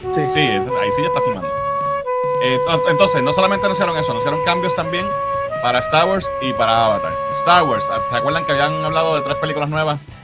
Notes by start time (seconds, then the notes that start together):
0.00 F#4
0.66 B4
1.39 C#5
2.03 B4
4.81 C#5
5.49 D#5
6.20 C#5